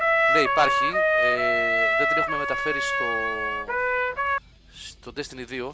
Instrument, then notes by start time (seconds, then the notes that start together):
trumpet
0.00 E5
0.44 C#5
0.92 D#5
1.36 E5
2.28 C#5
3.68 B4
4.16 C#5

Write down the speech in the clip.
ναι, υπάρχει. Ε, δεν την έχουμε μεταφέρει στο, στο Destiny 2.